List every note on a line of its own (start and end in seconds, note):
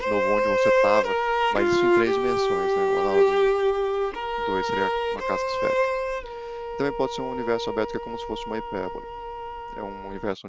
0.00 1.03 C5
1.03 1.55 A#4
1.57 2.05 F4
2.05 4.12 G4
4.14 5.18 A#4
5.19 6.23 C5
6.23 10.33 A#4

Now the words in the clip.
de novo onde você estava, mas isso em três dimensões, né, o análogo em dois seria uma casca esférica. E também pode ser um universo aberto que é como se fosse uma hipérbole, é um universo